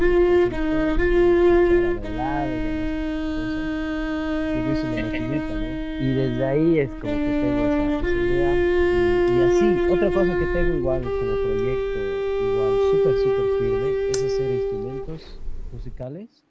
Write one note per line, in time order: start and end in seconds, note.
0.00 0.50 F4
0.51 0.98 D#4
0.98 1.98 F4
2.03 7.03 D#4
7.03 8.02 D4
8.02 11.02 F4
11.03 15.03 G4